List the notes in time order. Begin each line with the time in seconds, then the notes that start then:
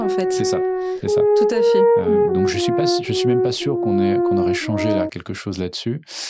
0.00 F#4
1.04 G#4
1.52 A#4
2.02 G#4
2.28 F#4
2.52 F4
3.04 F#4
3.60 F4
4.60 D#4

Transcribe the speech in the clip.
en fait. C'est ça. C'est ça. Tout à fait. Euh, mm. Donc je suis pas, je suis même pas sûr qu'on ait, qu'on aurait changé là quelque chose là-dessus.